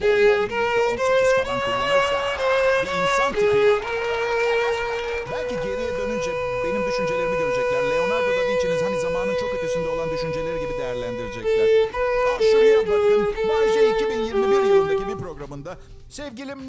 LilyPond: \new Staff \with { instrumentName = "violin" } { \time 4/4 \tempo 4 = 126 gis'4 ais'4 c''4 cis''4~ | cis''4 c''4 cis''4 gis'4 | ais'2. b'4~ | b'1~ |
b'1~ | b'1 | a'4 b'4 a'4 gis'4 | a'2 g'2 | }